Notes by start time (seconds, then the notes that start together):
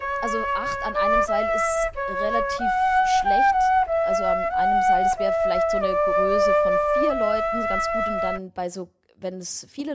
0.00 C#5
0.94 D5
1.26 E5
1.95 C#5
2.58 F#5
3.24 G5
3.52 F#5
3.87 E5
4.50 F#5
5.16 E5
5.81 D5
7.09 E5